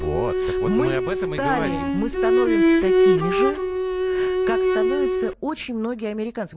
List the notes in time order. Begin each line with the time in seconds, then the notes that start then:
0.00 F#4
1.40 C#4
2.13 F#4
2.46 E4
2.81 F#4
3.19 G4
3.55 F#4